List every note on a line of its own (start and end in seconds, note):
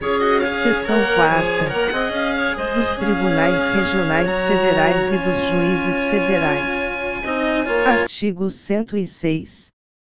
0.00 0.86 C#4
0.00 0.21 F4
0.00 0.41 G#4
0.00 0.19 C#5
0.19 0.42 F#4
0.19 0.39 D#5
0.39 0.85 G#4
0.39 1.90 C#5
0.39 0.82 F5
0.85 1.29 A#3
0.85 1.27 A#4
0.85 1.29 F#5
1.28 1.72 F3
1.28 1.67 G#4
1.28 1.69 G#5
1.67 1.92 A#3
1.67 1.89 A#4
1.67 2.11 F#5
1.90 2.09 C4
1.90 4.24 G#4
1.90 2.34 D#5
2.09 2.51 C#4
2.09 2.56 F5
2.34 2.56 C#5
2.56 2.96 G#3
2.56 2.97 C5
2.56 2.99 D#5
2.96 4.24 C#4
2.96 7.23 C#5
2.96 4.25 F5
4.25 5.10 F#3
4.25 5.10 F#4
4.25 5.11 A#5
5.10 7.23 C#4
5.10 7.23 F4
5.10 8.07 G#5
7.23 7.67 C4
7.23 7.65 D#4
7.23 7.65 D#5
7.65 8.07 A#3
7.65 8.07 F4
7.65 8.07 C#5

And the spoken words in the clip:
Seção 4. Dos Tribunais Regionais Federais e dos Juízes Federais. Artigo 106.